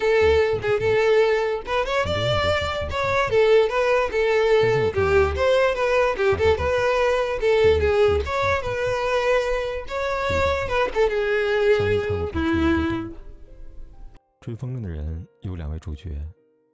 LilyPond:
\new Staff \with { instrumentName = "violin" } { \time 4/4 \tempo 4 = 146 a'4. gis'8 a'2 | b'8 cis''8 d''2 cis''4 | a'4 b'4 a'2 | g'4 c''4 b'4 g'8 a'8 |
b'2 a'4 gis'4 | cis''4 b'2. | cis''2 b'8 a'8 gis'4~ | gis'2 e'2 | }